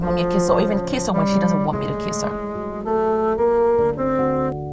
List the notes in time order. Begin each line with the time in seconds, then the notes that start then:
0.01 F3
1.12 G3
1.71 G#3
2.84 A3
3.36 A#3
3.96 C4